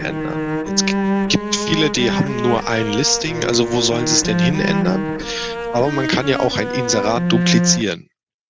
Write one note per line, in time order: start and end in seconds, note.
0.00 0.65 D#3
0.65 1.29 G3
1.29 1.94 G#3
1.97 2.26 G3
2.26 2.59 G#3
2.59 3.24 A#3
3.25 3.90 A#2
3.90 4.23 D#3
4.24 4.54 F3
4.54 4.86 G3
4.87 5.19 D#3
5.21 5.84 A#3
5.84 6.17 D#4
6.20 6.50 C#4
6.50 7.14 B3
7.14 7.80 F3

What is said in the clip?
ändern. Jetzt gibt viele, die haben nur ein Listing, also wo sollen sie es denn hin ändern? Aber man kann ja auch ein Inserat duplizieren.